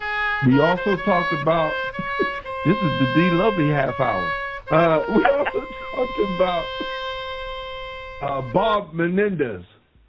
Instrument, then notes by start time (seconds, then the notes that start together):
oboe
0.00 G#4
0.51 A#4
0.76 C5
0.96 C#5
1.47 C5
1.92 C#5
2.44 C5
3.86 C#5
4.67 C5
4.88 A#4
5.39 C5
8.55 A#4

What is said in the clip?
we also talked about this is the D Lovely half hour. Uh, we also talked about uh, Bob Menendez